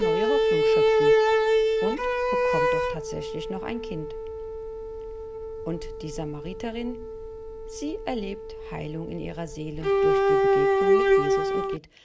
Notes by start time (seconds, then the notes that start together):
0.00 A4
1.97 B4
2.94 A4
9.83 G4